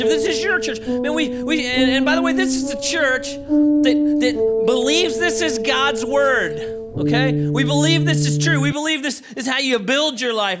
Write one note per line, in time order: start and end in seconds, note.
0.00 0.85 A3
0.85 1.72 B3
1.75 2.61 C4
2.61 3.48 C#4
3.48 4.33 D4
4.33 6.94 A3
6.95 8.69 D3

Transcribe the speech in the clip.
If this is your church, man, we, we and, and by the way, this is a church that, that believes this is God's word okay? We believe this is true. We believe this is how you build your life.